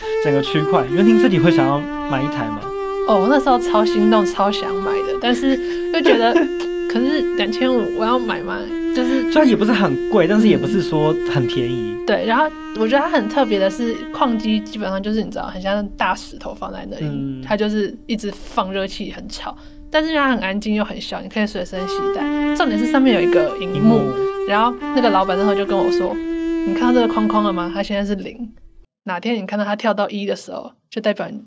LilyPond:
\new Staff \with { instrumentName = "viola" } { \time 4/4 \tempo 4 = 69 a'8 g'8 f'8 e'8 d'4 g'4 | f'4 g'4 f'2~ | f'2 e'4 f'4~ | f'2 dis'2~ |
dis'4 d'2.~ | d'1~ | d'4 g'8 d'8 dis'8 f'8 g'4~ | g'8 d'8 g'8 f'8 e'2 | }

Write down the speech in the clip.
整个区块？袁婷自己会想要买一台吗？哦，那时候超心动，超想买的，但是又觉得，可是两千五，我要买吗？就是，虽然也不是很贵，但是也不是说很便宜。嗯、对，然后我觉得它很特别的是，矿机基本上就是你知道，很像大石头放在那里，嗯、它就是一直放热气，很吵。但是因为它很安静又很小，你可以随身携带。重点是上面有一个荧幕，幕然后那个老板那时候就跟我说：“你看到这个框框了吗？它现在是零，哪天你看到它跳到一的时候，就代表